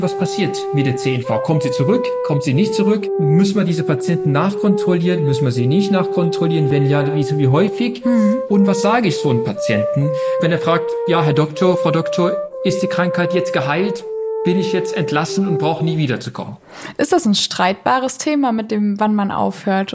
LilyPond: \new Staff \with { instrumentName = "horn" } { \time 4/4 \tempo 4 = 120 g'2~ g'8 c''8 b'4~ | b'4 a'4 g'4 fis'4~ | fis'4 gis'4 a'4 g'4~ | g'1 |
c''4 ais'4 a'4 d''4 | c''4 ais'2 c''4 | d''4 c''2~ c''8 ais'8 | a'2~ a'8 g'4 fis'8 | }